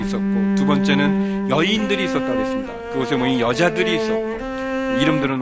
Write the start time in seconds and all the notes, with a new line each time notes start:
0.00 G3
1.78 C4
2.65 A#3
3.51 A3
4.39 C4